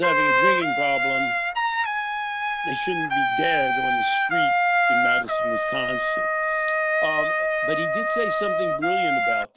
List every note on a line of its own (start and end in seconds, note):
0.02 0.60 C5
0.60 1.53 F5
1.55 1.85 A#5
1.85 3.09 G#5
3.10 4.30 G5
4.30 5.23 F5
5.28 8.81 D#5
8.81 9.43 F5